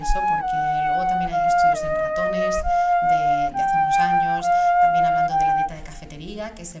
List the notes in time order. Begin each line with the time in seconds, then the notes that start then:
0.00 G#5
0.40 F#5
1.31 F5
1.74 D#5
2.62 F5
3.53 G5
4.40 F5
5.28 G5